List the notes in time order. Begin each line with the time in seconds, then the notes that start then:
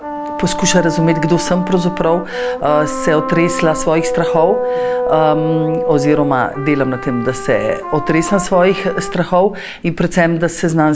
0.00 D4
2.29 B3
2.64 C4
3.90 B3
6.54 G4
7.82 F4
8.50 G4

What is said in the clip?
Poskušala razumeti, kdo sem pravzaprav, uh, se otresla svojih strahov, um, oziroma delam na tem, da se otresam svojih strahov in predvsem, da se znam